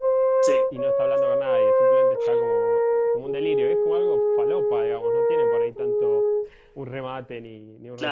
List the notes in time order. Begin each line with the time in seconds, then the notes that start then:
0.00 C5
0.75 C#5
1.44 C5
2.15 A#4
3.23 G#4
5.00 A#4
5.76 G#4